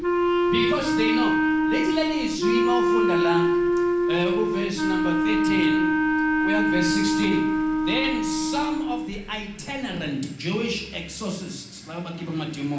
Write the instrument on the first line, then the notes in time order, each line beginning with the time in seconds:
clarinet
0.00 F4
0.80 D#4
2.38 F4
4.75 D#4